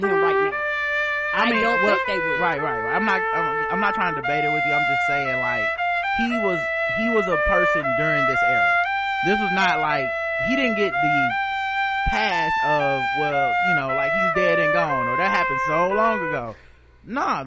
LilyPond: \new Staff \with { instrumentName = "trumpet" } { \time 4/4 \tempo 4 = 117 g'4 d''2 c''4 | b'4 a'2.~ | a'16 f''2 e''4 f''8 g''16~ | g''16 e''2 d''4 e''8.~ |
e''16 f''4 g''4. f''8 e''8.~ | e''4~ e''16 f''8. g''2 | a''4 g''4 f''4 e''4 | d''4 c''2 b'4 | }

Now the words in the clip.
him right now? I, I mean, don't well, think they would. Right, right, right. I'm not, I'm, I'm not trying to debate it with you. I'm just saying like, he was, he was a person during this era. This was not like, he didn't get the pass of, well, you know, like he's dead and gone or that happened so long ago nah